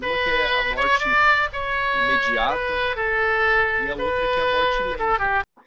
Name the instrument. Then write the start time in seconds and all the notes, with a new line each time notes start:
oboe
0.01 B4
0.76 C#5
0.99 D5
1.52 C#5
2.49 B4
2.95 A4
3.98 B4
4.99 A4
5.18 G4